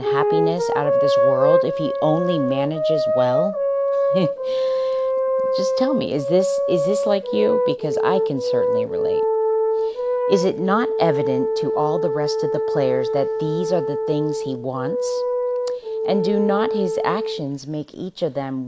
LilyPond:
\new Staff \with { instrumentName = "horn" } { \time 4/4 \tempo 4 = 110 gis'4 ais'8 cis''4 c''8 cis''4~ | cis''4 dis''4. cis''4. | c''2.~ c''16 cis''8.~ | cis''4~ cis''16 b'4 a'4 b'8.~ |
b'16 a'2 b'4 a'8.~ | a'1~ | a'2. b'4~ | b'4 a'2. | }